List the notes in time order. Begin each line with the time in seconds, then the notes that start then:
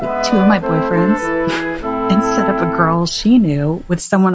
0.00 G#3 B3 B4 E5
0.29 D5
0.60 A3 C4 E4 C5
0.90 D4 A4
1.17 E3 E4 B4
1.48 G#4
1.79 A2 C4 E4 A4